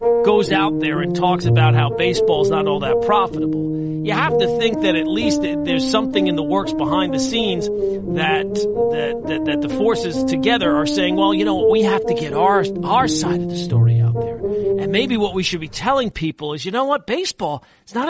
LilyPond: \new Staff \with { instrumentName = "tuba" } { \time 4/4 \tempo 4 = 127 ais4 dis4 f4 ais,4 | ais8 a8 g4 ais4 dis4~ | dis4 ais4 dis'4 d'4 | c'4 d'4 dis'8 d'8 c'8 ais8 |
gis8 g8 f8 g8 gis8 ais4 dis'8 | d'8 c'8 ais8 c'4 d'4 dis'8~ | dis'8 a4 ais8 gis8 g8 f8 dis8 | f4 ais,4 ais8 gis8 g4 | }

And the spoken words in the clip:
goes out there and talks about how baseball is not all that profitable, you have to think that at least there's something in the works behind the scenes that that that, that the forces together are saying, well, you know, we have to get our our side of the story out there. And maybe what we should be telling people is, you know what, baseball is not